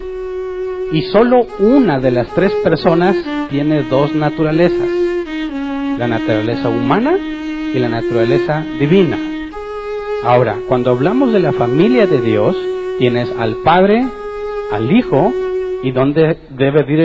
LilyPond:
\new Staff \with { instrumentName = "viola" } { \time 4/4 \tempo 4 = 120 fis'2. gis'4 | f'8 gis'4 fis'8 f'8 d'8 dis'4~ | dis'4 f'4. dis'8 cis'4 | dis'4 cis'4 dis'2 |
f'4 dis'2 gis'4~ | gis'4 fis'2.~ | fis'1 | gis'2 fis'2 | }